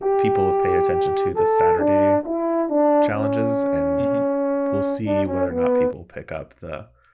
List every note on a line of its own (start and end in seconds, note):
0.01 1.35 G4
1.35 1.79 A4
1.79 2.24 D4
2.25 2.69 E4
2.69 3.11 D4
3.11 5.02 C#4
5.05 5.26 D4
5.26 5.48 C#4
5.49 5.93 B3